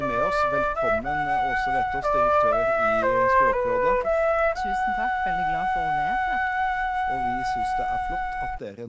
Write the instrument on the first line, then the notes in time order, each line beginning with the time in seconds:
flute
0.00 D5
0.75 E5
1.03 F#5
2.02 D5
2.51 E5
3.02 C5
3.52 B4
4.03 E5
4.54 F#5